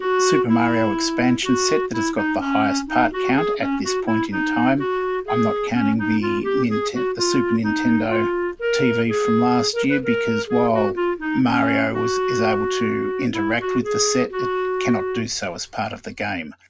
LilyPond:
\new Staff \with { instrumentName = "clarinet" } { \time 4/4 \tempo 4 = 126 fis'4 e'2 fis'4 | e'8 dis'8 cis'4 dis'8 fis'8 gis'8 cis'8 | fis'8 e'8 dis'4 fis'4 gis'4 | cis'8 dis'8 f'8 g'8 gis'8 fis'8 f'4 |
dis'4 f'4 ais'4 gis'4~ | gis'8 ais'16 b'16 ais'4 gis'8 fis'8 f'8 dis'8 | cis'4 fis'2. | e'8 fis'8 gis'4 fis'2 | }